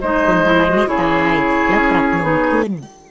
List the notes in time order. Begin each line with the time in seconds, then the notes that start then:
0.00 G#3 D#4 C5 D#5
0.44 E4
0.68 F#4
0.86 C#3 E4 G#4 C#5
1.74 C#4
2.21 B3 D#4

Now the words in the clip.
คุณทำไมไม่ตายแล้วกลับหนุ่มขึ้น